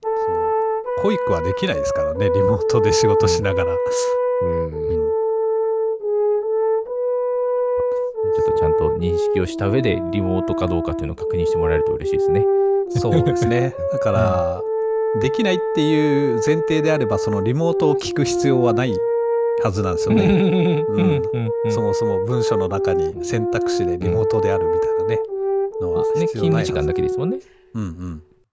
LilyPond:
\new Staff \with { instrumentName = "horn" } { \time 4/4 \tempo 4 = 70 a'4 b'4 cis''8 b'8 a'4 | b'4. a'4. gis'8 a'8 | b'4. a'4 gis'8 e'4~ | e'4 a'4 g'4 f'4 |
cis''4 a'2.~ | a'8 g'8 f'4 ais'4 a'4~ | a'4 ais'4 a'8 g'8 f'4 | a'4. g'8 a'8. g'16 fis'4 | }